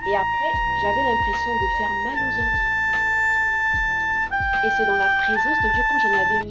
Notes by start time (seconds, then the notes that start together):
0.00 A#5
2.14 A5
4.30 G5
5.35 A5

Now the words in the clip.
Et après, j'avais l'impression de faire mal aux autres. Et c'est dans la présence de Dieu, quand j'en avais